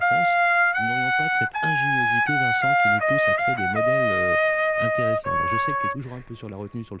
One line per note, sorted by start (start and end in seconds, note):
0.00 0.73 F5
0.73 1.48 F#5
1.53 2.26 G#5
2.26 2.61 F#5
2.61 2.99 F5
3.00 3.37 D#5
3.37 3.56 F5
3.57 3.75 F#5
3.75 5.23 D#5
5.23 5.98 C#5